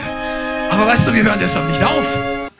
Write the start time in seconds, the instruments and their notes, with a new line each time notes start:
0.00 cello C4, viola D#4, violin D#5 G#5
1.25 cello C#4, viola G#4, violin C#5 F5